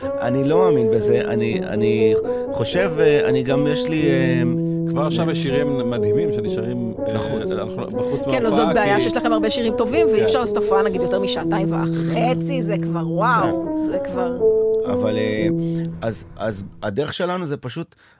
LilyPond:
\new Staff \with { instrumentName = "tuba" } { \time 4/4 \tempo 4 = 121 cis'4 a4 gis4 fis8 gis8 | a8 b8 cis'8 b8 a4 b4 | e2. b4 | gis4 fis4 cis'4 fis4 |
b8 cis'8 dis'8 b8 e'8 dis'8 cis'8 b8 | a4 gis8 a8 b4 e4~ | e2. e'8 dis'8 | cis'8 b8 a4 b4 e4 | }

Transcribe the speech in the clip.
אני לא מאמין בזה. אני, אני חושב, אה, אני גם, יש לי... כבר עכשיו יש שירים מדהימים שנשארים בחוץ. בחוץ כן, מההופעה. לא, זאת בעיה שיש לכם הרבה שירים טובים, ואי כן. אפשר לעשות הופעה נגיד יותר משעתיים וחצי, זה כבר וואו, זה כבר... אבל אה, אז, אז הדרך שלנו זה פשוט,